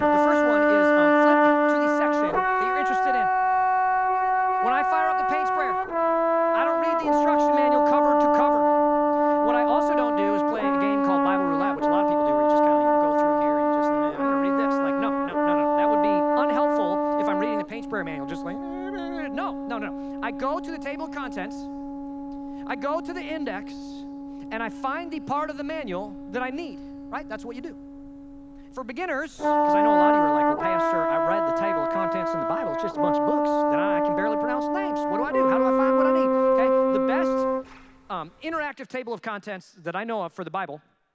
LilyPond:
\new Staff \with { instrumentName = "trombone" } { \time 4/4 \tempo 4 = 51 d'2 fis'2~ | fis'4 e'4 d'2~ | d'4 cis'4 d'2 | cis'4 d'2 cis'4~ |
cis'1~ | cis'1~ | cis'4 d'4 e'2 | d'2 c'2 | }